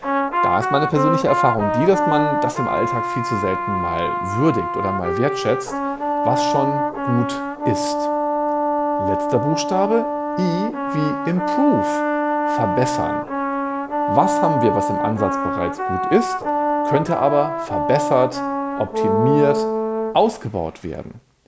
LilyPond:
\new Staff \with { instrumentName = "trombone" } { \time 4/4 \tempo 4 = 95 cis'8 f'8 fis'8 c'8 f'8 dis'8 d'4 | f'1 | g'4 cis'8 d'4. cis'4 | d'1~ |
d'4 cis'4 d'2~ | d'4 cis'4 d'2 | cis'4 fis'4 d'4 e'4 | d'4 cis'4 a2 | }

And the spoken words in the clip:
Da ist meine persönliche Erfahrung die, dass man das im Alltag viel zu selten mal würdigt oder mal wertschätzt, was schon gut ist. Letzter Buchstabe I wie improve, verbessern. Was haben wir, was im Ansatz bereits gut ist, könnte aber verbessert, optimiert, ausgebaut werden.